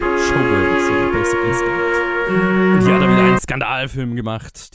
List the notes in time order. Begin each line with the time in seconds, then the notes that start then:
0.00 C#4 F4 G#4 C#5
1.12 A#3 A#4
2.25 F#3 F#4
2.82 C5 D#5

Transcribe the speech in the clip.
Showgirls oder Basic Instinct. Und hier hat er wieder einen Skandalfilm gemacht.